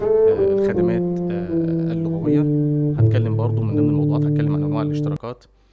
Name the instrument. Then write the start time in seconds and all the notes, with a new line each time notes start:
tuba
0.00 A3
0.36 G3
0.74 F3
1.47 E3
2.22 D3
2.97 A2
3.69 D3